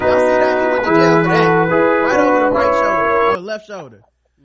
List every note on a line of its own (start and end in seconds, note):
0.00 0.86 B3
0.00 0.82 D#4
0.00 0.83 F#4
0.00 2.53 B4
0.85 1.70 E3
0.85 1.25 E4
0.85 1.28 G#4
1.25 1.67 F#4
1.25 1.68 A4
1.68 2.12 E4
1.68 2.10 G#4
1.68 2.95 B4
2.10 2.54 D4
2.10 2.52 F#4
2.54 3.35 C#4
2.54 3.35 E4
2.54 3.35 C#5
2.97 3.35 A#4